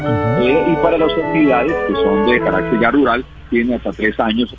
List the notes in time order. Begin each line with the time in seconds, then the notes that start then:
0.00 D4 A4 D5 F#5
0.23 C#4
0.47 B3 D4
0.73 A3 C#5
0.94 G#3 E4 B4 E5
1.20 E3 D4 G#4
1.42 F#3 C#4 A4
1.65 G#3 B3 B4 D5
1.89 A3 C#4 A4 C#5
2.14 D4
2.33 E3 E4
2.41 B4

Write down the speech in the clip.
Eh, y para las entidades que son de carácter ya rural tienen hasta tres años,